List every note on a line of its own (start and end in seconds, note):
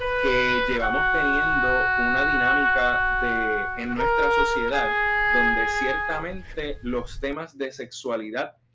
0.00 0.79 B4
0.80 3.96 F#4
3.97 4.72 A#4
4.72 6.29 G#4